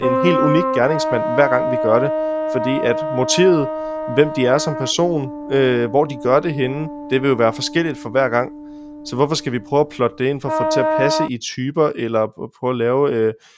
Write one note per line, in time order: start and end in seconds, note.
0.00 0.83 C4
0.83 4.94 D#4
4.94 10.46 D4
10.46 11.28 D#4